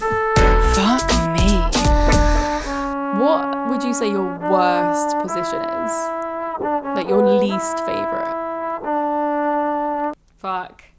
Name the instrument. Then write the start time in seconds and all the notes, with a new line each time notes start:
trombone
0.00 A4
0.84 E4
1.76 D4
2.64 C#4
4.40 D4
5.27 E4
6.62 D4
6.82 C#4
7.07 B3
7.48 E4
8.84 D4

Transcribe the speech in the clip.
Fuck me. What would you say your worst position is? Like your least favorite? fuck.